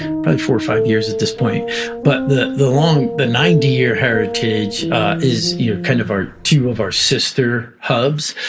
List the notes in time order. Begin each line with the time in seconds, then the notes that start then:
0.00 D#4
0.68 A3
1.37 A#3
2.02 C4
2.74 A#3
3.39 A3
4.11 A#3
4.78 E3
5.42 F3